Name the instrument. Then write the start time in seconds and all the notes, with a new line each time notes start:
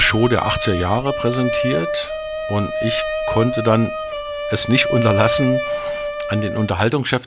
violin
0.00 D#5
1.06 D5
2.06 D#5
4.11 D5